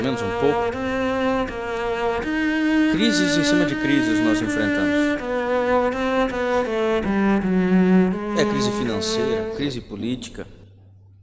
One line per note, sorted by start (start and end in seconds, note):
0.00 0.73 A#3
0.73 1.47 C4
1.48 2.22 A#3
2.23 2.97 D#4
2.98 3.70 D4
3.70 4.44 D#4
4.44 5.18 D4
5.19 5.92 B3
5.92 6.29 C4
6.30 6.65 B3
6.65 7.02 A3
7.05 7.42 G3
7.42 8.11 F#3
8.11 8.86 G#3
8.87 9.61 A3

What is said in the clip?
menos um pouco, crises em cima de crises nós enfrentamos. É crise financeira, crise política,